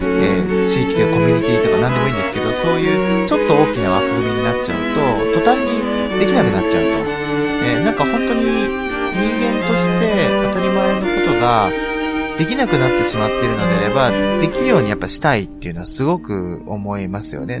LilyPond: <<
  \new Staff \with { instrumentName = "violin" } { \time 4/4 \tempo 4 = 128 fis'4 a'4 b'4 cis''8 dis''8 | e''4 dis''4 cis''4 b'4 | cis''4 dis''4 e''4 cis''4~ | cis''8 d''4. cis''4 fis''4~ |
fis''4 e''8 dis''8 gis''8 g''4.~ | g''16 dis''16 f''8 dis''8 d''4 dis''4 f''8~ | f''8 g''2~ g''8 f''4 | dis''4 d''8 c''8 d''4 c''4 | }
  \new Staff \with { instrumentName = "violin" } { \time 4/4 cis'4 fis'8 a'4 gis'8 a'4 | b'8 cis''8 fis'8 b'8 ais'4 gis'4 | fis'2 e'2~ | e'4 a'2.~ |
a'8 g'2. c''8~ | c''4. b'4 c''4 ais'8~ | ais'2. b'4 | c''2 b'4 g'4 | }
  \new Staff \with { instrumentName = "viola" } { \time 4/4 a4 cis'4 e'4. fis'8 | gis'8 cis'8 dis'8 fis'4 e'8 dis'4 | cis'4 b2 a4 | b4 fis'4 e'4 d'4~ |
d'4 c'2 d'8 dis'8~ | dis'8 gis'4 g'2 f'8~ | f'8 dis'2~ dis'8 f'4 | g'4 gis'4 d'8 f'8 dis'4 | }
  \new Staff \with { instrumentName = "cello" } { \time 4/4 fis2 e4 a4 | gis8 ais8 b4 fis4 gis4 | ais4 b4 gis4 a4 | gis4 fis4 a4 d4 |
d'4 c'2 ais8 gis8 | g8 f4 g4 c'4 d'8~ | d'8 dis'2~ dis'8 d'4 | c'4 f8 g16 gis16 g4 c4 | }
>>